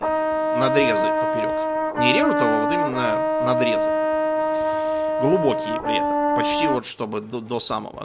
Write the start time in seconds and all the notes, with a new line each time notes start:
0.02 D#4
1.94 D4
2.92 D#4
5.83 D4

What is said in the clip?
надрезы поперек. Не режут его, вот именно надрезы. Глубокие при этом. Почти вот чтобы до, до самого.